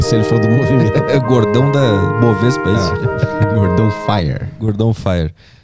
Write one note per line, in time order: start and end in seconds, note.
0.00 0.61 D#3
0.00 0.60 A#3
0.00 0.60 G4
0.00 1.21 D#5
0.60 1.20 G3
0.60 1.78 D#4
0.60 1.19 A#4
1.19 1.80 G#3
1.19 2.39 G#4
1.19 1.81 C5
1.78 2.41 D3
1.78 2.98 F4
1.78 3.61 A#4
2.39 2.71 D#3
2.39 2.69 G4
2.71 3.00 F3
2.71 3.02 G#4
3.00 3.30 G3
3.00 4.25 D#4
3.00 3.89 A#4
3.32 3.60 D#3
3.60 4.20 G#3
3.60 4.21 C5
3.89 4.19 G#4